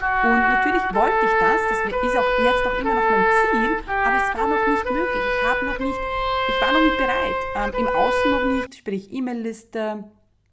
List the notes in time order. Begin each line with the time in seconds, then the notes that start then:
0.00 F#4
0.93 A4
1.91 B4
2.84 A4
3.87 G4
4.36 A4
4.84 B4
5.79 C5
7.73 B4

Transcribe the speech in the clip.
Und natürlich wollte ich das, das ist auch jetzt auch immer noch mein Ziel, aber es war noch nicht möglich. Ich habe noch nicht, ich war noch nicht bereit. Ähm, Im Außen noch nicht, sprich E-Mail-Liste